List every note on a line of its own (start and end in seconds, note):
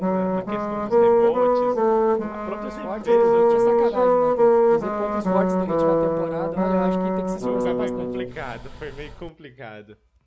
0.00 0.43 F#3
0.45 0.89 G#3
0.89 1.32 A#3
1.32 1.74 B3
1.74 2.18 A3
2.18 3.05 G#3
3.06 3.92 A#3
3.93 4.36 B3
4.36 4.79 A#3
4.79 5.23 G#3
5.24 5.66 F#3
5.66 6.53 E3
6.55 7.39 F#3
7.39 8.26 B2